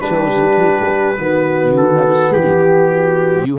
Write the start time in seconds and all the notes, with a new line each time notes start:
0.00 G3 D4 G4 B4
1.16 D#3 B3 F#4
1.76 A4
2.32 E3 G4
2.92 F#4